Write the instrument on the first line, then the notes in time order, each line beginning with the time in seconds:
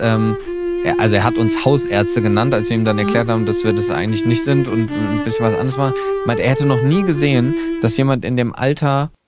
viola
0.00 G4
0.45 F4
1.23 E4
1.63 F4
2.84 G4
3.25 F4
4.08 E4
4.46 F4
4.68 E4
4.88 D4
5.27 A4
5.71 G4
6.31 A4
6.40 A#4
6.52 A4
6.92 G4
7.14 F4
7.29 E4